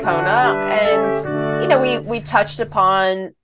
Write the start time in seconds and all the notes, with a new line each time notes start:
0.00 D3 D4 F#4 F#5
0.41 G3 B4 E5
0.83 A3 C#4 A4
1.02 G4
1.22 D3 A3 F#4 D5